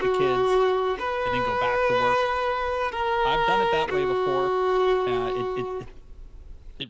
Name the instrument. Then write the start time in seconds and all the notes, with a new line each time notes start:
violin
0.00 F#4
0.99 B4
2.91 A#4
3.89 F#4